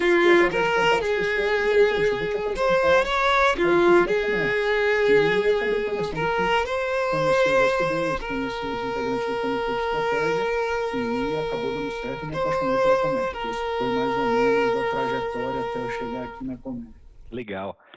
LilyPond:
\new Staff \with { instrumentName = "violin" } { \time 4/4 \tempo 4 = 117 f'4 ais'4 gis'2~ | gis'4 c''4 cis''4 f'4 | gis'1 | ais'4 c''2. |
ais'1~ | ais'1 | c''2 ais'2~ | ais'1 | }